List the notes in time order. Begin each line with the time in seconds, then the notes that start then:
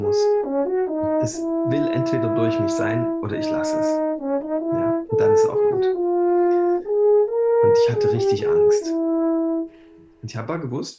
0.00 G#4
0.44 C#4
0.65 F#4
0.87 D#4
1.33 E4
3.30 D#4
4.18 C#4
4.40 D#4
4.60 E4
5.09 A4
5.51 G#4
5.72 F#4
5.94 F4
6.84 G#4
7.27 A#4
7.93 G#4
8.16 G4
8.38 G#4
8.81 E4